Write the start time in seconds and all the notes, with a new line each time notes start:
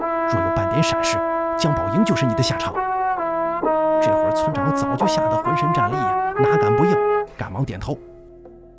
0.00 E4
2.75 F#4
3.17 E4
3.64 D#4
4.52 C#4
5.02 D#4
5.44 F4
5.90 F#4
6.36 G#4